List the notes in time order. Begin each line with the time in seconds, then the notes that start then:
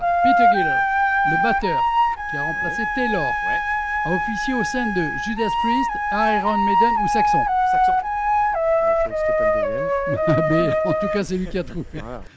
0.00 F5
0.53 G5
1.62 A#5
2.16 G#5
5.36 A#5
5.88 G#5
6.42 A#5
6.96 G#5
7.47 F#5
8.02 G#5
8.54 E5
9.09 D#5
9.62 C#5
10.15 D#5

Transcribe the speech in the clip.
Peter Gill, le batteur qui a remplacé Taylor, Ouais. a officié au sein de Judas Priest, Iron Maiden ou Saxon. Saxon. Bah, je savais que c'était pas le deuxième. Mais en tout cas, c'est lui qui a trouvé. Voilà.